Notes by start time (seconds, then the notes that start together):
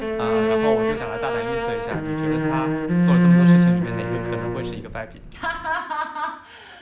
0.00 A3
0.95 A#3
1.93 D#3
2.88 F3
3.82 A#2